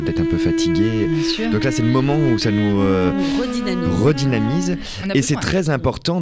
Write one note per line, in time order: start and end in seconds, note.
0.00 1.36 E4
1.36 2.05 D#4
2.08 2.41 E4
2.41 2.75 D#4
2.75 3.43 C#4
3.43 4.12 B3
4.12 4.81 C#4